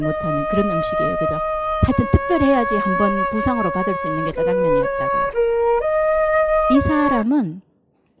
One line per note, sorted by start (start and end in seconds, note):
0.00 1.89 D#5
1.89 4.31 C#5
4.35 4.82 B4
4.82 5.30 C#5
5.34 5.80 A#4
5.80 6.74 D#5
6.74 7.22 C#5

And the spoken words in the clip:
못하는 그런 음식이에요. 그죠? 하여튼 특별해야지 한번 부상으로 받을 수 있는 게 짜장면이었다고요. 이 사람은